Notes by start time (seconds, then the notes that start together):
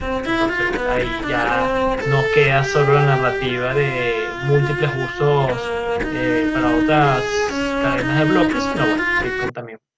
0.00 C4
0.25 E4
0.48 F4
0.76 B3
1.02 E4
1.23 D4
1.48 C4
2.00 A4
2.49 G4
3.49 F4
5.50 A#3
6.02 D#4
7.02 G#4
7.49 C#4
8.01 D#4
8.52 C#4
8.76 D#4
8.98 F4
9.24 F#4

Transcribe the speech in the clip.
Entonces ahí ya no queda solo la narrativa de múltiples usos eh, para otras cadenas de bloques, sino bueno, Bitcoin también